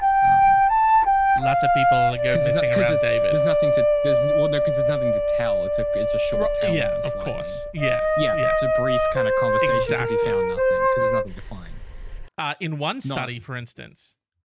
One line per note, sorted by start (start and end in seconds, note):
0.00 0.69 G5
0.69 1.04 A5
1.05 1.40 G5
1.41 2.10 F5
2.10 7.75 D5
7.76 9.14 D#5
9.14 9.85 C5
9.86 10.56 A#4
10.56 11.27 C5